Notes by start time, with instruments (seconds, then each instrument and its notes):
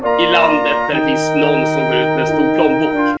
0.00 tuba A#3, trombone F4, horn D5, trumpet A#5
0.89 tuba D#3, trombone D#4, horn A#4, trumpet G5
2.28 tuba D#4
2.92 tuba D4, trombone F4